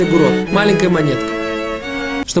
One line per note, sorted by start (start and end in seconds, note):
0.00 0.45 F#3
0.00 0.45 D#4
0.00 0.47 A4
0.00 0.45 F#5
0.45 0.92 E3
0.45 1.80 E4
0.45 0.90 G#4
0.45 0.91 G#5
0.90 1.80 A3
0.90 2.23 C#5
0.90 1.81 E5
1.80 2.23 A#3
1.80 2.23 C#4
1.80 2.23 F#5